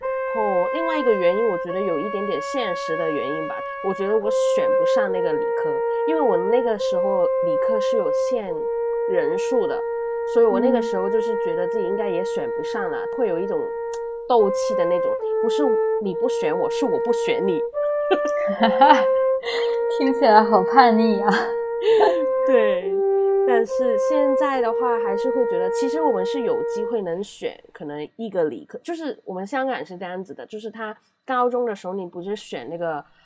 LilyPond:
\new Staff \with { instrumentName = "horn" } { \time 4/4 \tempo 4 = 71 c''2 cis''2~ | cis''4 c''4 ais'2 | c''2 ais'2~ | ais'1~ |
ais'4 c''4 a'4 ais'4~ | ais'4 d''4 c''4 ais'4~ | ais'2 c''4 g'4 | c''4 ais'2. | }